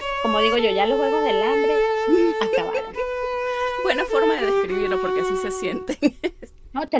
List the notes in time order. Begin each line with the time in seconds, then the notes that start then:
0.00 C#5
0.57 A4
2.94 B4
4.08 A4
4.39 G4
4.70 F#4